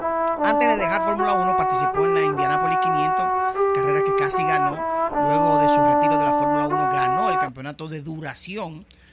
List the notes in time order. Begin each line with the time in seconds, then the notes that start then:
0.00 E4
0.38 D4
0.79 E4
1.18 F#4
1.94 G4
2.36 F#4
3.54 G4
4.32 F#4
4.72 E4
5.13 D4
6.69 F#4